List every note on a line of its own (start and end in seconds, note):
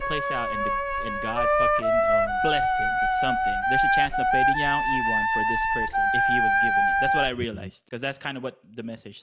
0.00 1.35 C#5
1.35 1.80 D5
1.81 2.26 E5
2.26 3.61 F#5
3.61 4.07 G5
4.11 4.30 F#5
4.30 4.53 G5
4.53 5.89 A5
5.92 7.28 G5